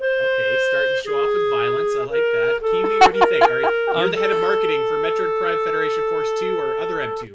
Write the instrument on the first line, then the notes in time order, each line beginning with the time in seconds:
clarinet
0.00 C5
1.04 G#4
2.08 A#4
2.61 A4
3.12 A#4
4.14 A4